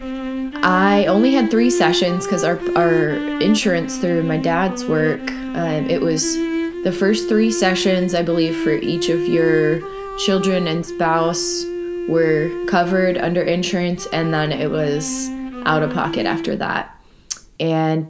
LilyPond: \new Staff \with { instrumentName = "viola" } { \time 4/4 \tempo 4 = 116 c'4 d'4 e'4 f'4 | g'4 f'4 d'4 c'4~ | c'4 b4 c'2 | e'4 f'2. |
e'4 f'2 g'4~ | g'4 f'2.~ | f'2. g'4 | c'2 b4 e'4 | }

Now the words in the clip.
I only had three sessions because our our insurance through my dad's work. Um, it was the first three sessions, I believe, for each of your children and spouse were covered under insurance, and then it was out of pocket after that. And